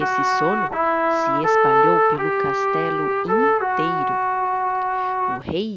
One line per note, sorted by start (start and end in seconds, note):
0.00 0.71 F#4
0.72 1.43 E4
1.43 2.16 A4
2.18 3.26 G4
3.28 3.60 A4
3.60 5.41 F#4